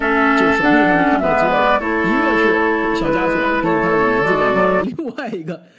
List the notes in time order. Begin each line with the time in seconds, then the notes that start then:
0.00 A3 C#4 A4 E5
0.60 D4 F#5
0.92 C#4
1.19 G#3 B3 B4 E5
1.51 D5
1.79 A3 E4 A4 C#5
3.03 G#3 B4
3.61 A3 A4 C#5
4.22 G#3 F#4 D5
4.53 F#3